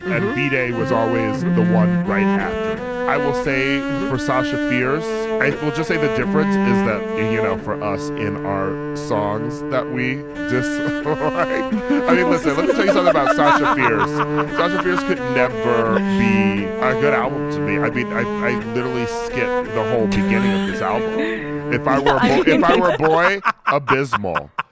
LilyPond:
\new Staff \with { instrumentName = "cello" } { \time 4/4 \tempo 4 = 87 f'4 c'4 f4 g8 a8 | b4 cis'4 d'4 a4 | ais8 a8 g4 a4 d4~ | d2. d'4 |
c'4 b4 cis'4 d'4 | d4 d'8 cis'8 b8 a8 g4 | a4 d4 gis4 ais4 | b8 a8 g4 a4 d4 | }